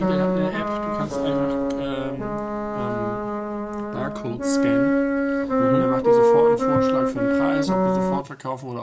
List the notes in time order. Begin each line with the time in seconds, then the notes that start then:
0.00 F#3
0.52 G#3
1.09 C#3
2.18 G#3
4.37 C#4
5.48 C4
6.03 A#3
6.58 C4
7.15 C#4
7.66 F#3